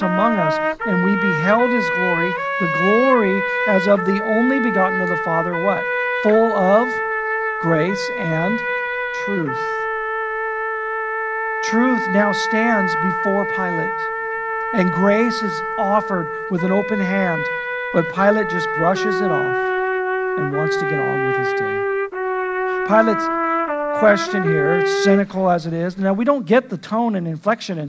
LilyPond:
\new Staff \with { instrumentName = "trumpet" } { \time 4/4 \tempo 4 = 76 dis'4 ais'4 b'4 cis''4 | b'4 a'2 b'4 | a'2 b'2 | a'1~ |
a'1~ | a'4 b'2 a'4 | fis'2 g'2 | fis'4 e'4 d'8 e'16 fis'16 g'4 | }